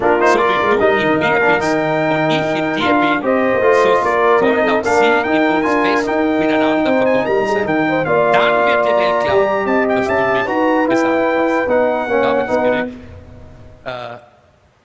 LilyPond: <<
  \new Staff \with { instrumentName = "trumpet" } { \time 4/4 \tempo 4 = 149 ais'8 c''8 d''4 dis''4 f''4 | g''2. f''4 | dis''2 d''4 dis''4 | f''4 g''4 gis''4 g''4~ |
g''4. gis''8 ais''4 g''4 | f''2 ais''2 | a''8 g''8 a''4 ais''4 g''4~ | g''4 fis''2. | }
  \new Staff \with { instrumentName = "horn" } { \time 4/4 f'4 ais'2.~ | ais'1 | c''2 ais'4. a'8 | ais'1~ |
ais'4 c''4 ais'8 gis'8 ais'8 c''8 | d''1 | dis''4 e''4 b'2~ | b'2 cis''4 b'4 | }
  \new Staff \with { instrumentName = "trombone" } { \time 4/4 d'8 dis'8 f'4 dis'4. d'8 | dis'2. f'4 | g'4 f'2 dis'4 | d'4 dis'4 f'4 dis'4~ |
dis'1 | f'2. g'4~ | g'2 fis'4 e'4~ | e'4 dis'4 cis'4 dis'4 | }
  \new Staff \with { instrumentName = "tuba" } { \time 4/4 ais4. gis8 g8 dis8 ais4 | dis2 dis'4 d'4 | c'8. ais16 a4 ais4 c'4 | ais4 dis'4 d'4 dis'4~ |
dis'4 c'4 g4 dis4 | ais2. g4 | c'4 cis'4 dis'4 e'4~ | e'4 b4 ais4 b4 | }
>>